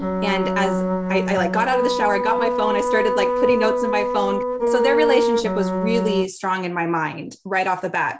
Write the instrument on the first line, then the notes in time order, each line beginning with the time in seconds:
bassoon
0.00 F#3
1.68 B3
4.59 A#3
5.42 F#3